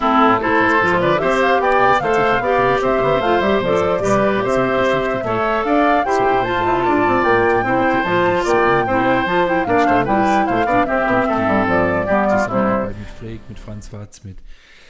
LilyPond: <<
  \new Staff \with { instrumentName = "flute" } { \time 4/4 \tempo 4 = 149 a'4 c''4. d''8 e''8 f''8 | g''4 f''2 e''4 | f''8 e''8 d''2 e''4~ | e''2 f''4 g''4 |
a''2 g''2 | a''4 g''2 a''8 g''8 | f''4 g''4 f''4 e''4~ | e''4 d''2 c''4 | }
  \new Staff \with { instrumentName = "oboe" } { \time 4/4 e'4 a'4. b'8 c''4 | d''4 c''4 d''4 c''4~ | c''2 b'4 c''4~ | c''4 cis''4 d''4 c''4~ |
c''4 d''2 c''4~ | c''4 d''4 c''2 | d''8 c''8 b'4 c''8 d''8 g'4 | a'2 g'8 f'8 e'4 | }
  \new Staff \with { instrumentName = "clarinet" } { \time 4/4 c'4 e'4 f'4 g'4~ | g'4 a'4 g'2 | f'8 g'8 a'4 g'2~ | g'4 a'2 g'4 |
f'2. e'4 | f'2 e'4 f'8 e'8 | d'4 e'4. d'8 c'4~ | c'2 b4 g4 | }
  \new Staff \with { instrumentName = "bassoon" } { \time 4/4 a2 f4 c'4 | b4 a4 b4 c'8 b8 | a8 g8 f4 g4 c'4~ | c'4 a4 d'4 e'4 |
f'8 e'8 d'8 c'8 ais4 c'4 | f4 ais4 c'4 f4 | ais8 a8 g4 a8 b8 c'8 b8 | a8 g8 f4 g4 c4 | }
>>